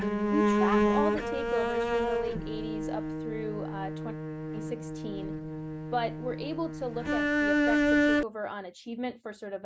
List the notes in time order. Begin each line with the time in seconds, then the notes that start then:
0.00 G#3
1.19 A#3
2.35 D#3
7.06 D4